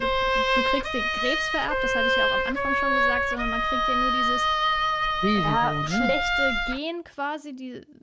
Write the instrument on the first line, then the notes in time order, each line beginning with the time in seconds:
oboe
0.00 C5
0.84 D#5
1.69 C5
2.54 C#5
3.37 D#5
5.90 F5